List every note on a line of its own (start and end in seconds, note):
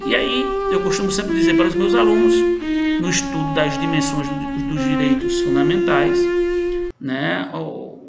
0.00 1.28 G4
1.28 1.71 E4
1.73 2.60 F4
2.61 3.03 D#4
3.03 4.75 C#4
4.75 5.18 C4
5.20 6.91 F4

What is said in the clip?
E aí, eu costumo sempre dizer para os meus alunos, no estudo das dimensões dos direitos fundamentais, né,